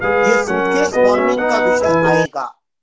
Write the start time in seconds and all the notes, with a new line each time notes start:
0.00 G#3 G#4 B4 F5
0.46 F#3 C#4 A#4 F#5
0.91 B3 F#4 D#5
1.12 C#4 E5
1.36 D#4 B4 F#5
1.80 E3 E4 G#5
2.05 D#4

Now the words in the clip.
ये सूटकेस फ़ार्मिंग का विषय आएगा,